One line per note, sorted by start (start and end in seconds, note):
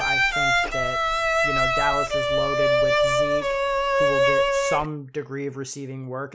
0.00 0.31 G5
0.31 0.66 F5
0.71 2.09 E5
2.09 3.42 D5
3.42 4.80 C#5